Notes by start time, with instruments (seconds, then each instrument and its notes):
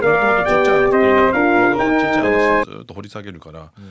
0.00 tuba A#3, horn A#4, flute D5, trumpet F5
0.45 tuba B3, horn G4, trumpet G5
0.91 tuba C4, flute C5, trumpet D#5
1.32 tuba D4, horn F4, flute A#4, trumpet F5
1.77 horn D#4, tuba D#4, trumpet G5
2.21 tuba G#3, flute C5, trumpet G#5